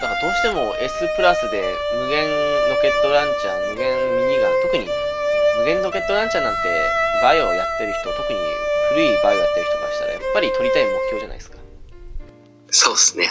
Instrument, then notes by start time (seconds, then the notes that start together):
violin
0.00 F5
0.55 D#5
1.61 D5
3.76 C5
4.86 D5
5.91 E5
8.05 D5
10.20 C5